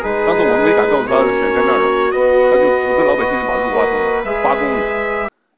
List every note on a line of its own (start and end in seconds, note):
0.00 1.07 G#3
0.00 1.07 D#4
0.00 1.05 G#4
0.00 1.07 B4
1.07 2.12 A#3
1.07 2.11 C#4
1.07 3.19 F#4
1.07 2.11 C#5
2.11 3.16 B3
2.11 3.71 B3
2.11 4.21 D#5
3.19 4.24 F#4
3.19 5.29 B4
3.71 4.24 A#3
4.24 5.29 G#3
4.24 5.29 G#4
4.24 5.29 E5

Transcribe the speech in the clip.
当时我们没敢告诉他选在那儿了，他就组织老百姓就把路挖通了，八公里，